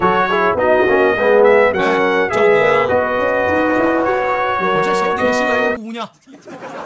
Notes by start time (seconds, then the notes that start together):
0.00 F#3 F#4 A4 C#5
0.29 E4 G#4
0.54 B3 D#4 F#4 D#5
0.88 A#3 C#4
1.14 G#3 B3 G#4
1.43 E5
1.71 F#3 C#4 A#4 F#5
2.29 G#3 G#4 B4 E5
2.60 A#3
2.87 B3 F#4 D#5
3.18 C#4
3.47 D#4
3.77 E4
4.03 F#4 C#5
4.59 F#3 A#4
5.18 B3 B4 D#5
5.47 A#4